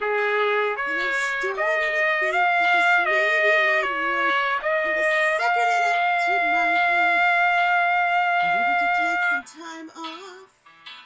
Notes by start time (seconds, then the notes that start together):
0.00 G#4
0.76 C#5
1.56 D#5
2.32 F5
3.05 D#5
3.82 C#5
4.62 D#5
5.38 F5